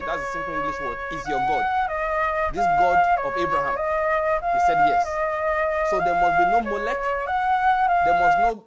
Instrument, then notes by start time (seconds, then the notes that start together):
flute
0.00 C#5
1.24 F#5
1.88 D#5
2.56 F5
3.16 C#5
3.76 D#5
4.41 F5
5.04 D#5
5.99 F5
6.64 C#5
7.27 F#5
7.88 F5